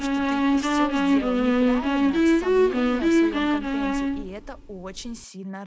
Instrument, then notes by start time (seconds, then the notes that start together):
viola
0.00 C#4
0.62 D4
0.90 C#4
1.21 B3
1.82 C#4
2.13 E4
2.41 F#4
2.72 B3
3.01 E4
3.33 D4
3.61 C#4